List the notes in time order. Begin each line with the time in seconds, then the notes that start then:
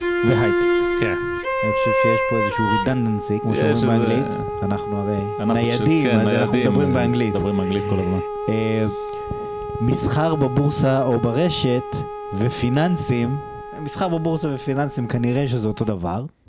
0.00 F4
1.43 C5
2.50 A#4
2.89 G#4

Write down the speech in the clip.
והייטק. כן. אני חושב שיש פה איזשהו רידנדנסי, כמו שאומרים איזה- באנגלית. אנחנו הרי אנחנו ניידים, כן, אז אנחנו ניידים, מדברים אה, באנגלית. מדברים אנגלית כל הזמן. אה, מסחר בבורסה או ברשת ופיננסים, מסחר בבורסה ופיננסים כנראה שזה אותו דבר.